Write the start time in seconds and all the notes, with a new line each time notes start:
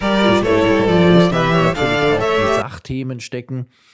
0.00 G3 G4 A#4 D5
0.22 F4
0.42 A3 E4 A4 C#5
0.67 G3
0.87 F3 F4 D5
1.30 E3 G4 B4 E5
1.53 C#5
1.74 D3 A4 D5 F5
2.18 A3 C#5 E5
2.40 G4